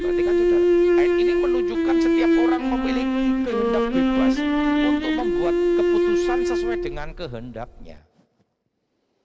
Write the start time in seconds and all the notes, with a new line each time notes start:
0.00 F4
1.74 E4
2.59 C4
3.51 A#3
3.91 C4
4.35 D4
5.00 D#4
5.20 F4